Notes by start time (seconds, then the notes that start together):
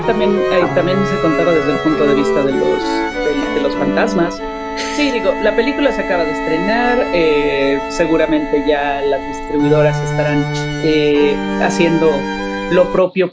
0.00 D#3 F#4 A#4 D#5
0.35 C5
0.63 C#3 G#4 C#5 E5
1.24 C#4
1.57 B3
1.88 A3 G4
2.15 B4
2.47 D4 F#4 A4 F#5
2.79 C#4 E4
3.12 B3 D4 B4
3.41 A3
3.74 G3 E5
4.34 A3 C#4 A4
9.58 D3 D4 F#5
11.14 G3 A#4 G5
12.37 B4